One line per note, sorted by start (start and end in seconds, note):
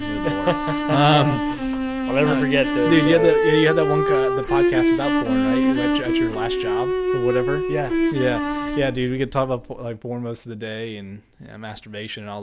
0.00 1.56 D4
1.56 2.62 C4
2.62 3.15 D4
3.16 3.65 A4
3.65 4.44 G4
4.48 4.73 F4
4.73 4.99 E4
5.01 5.25 D4
5.25 5.75 C4
5.75 6.01 D4
6.05 6.32 E4
6.33 7.89 F#4
7.89 8.14 E4
8.14 8.93 D4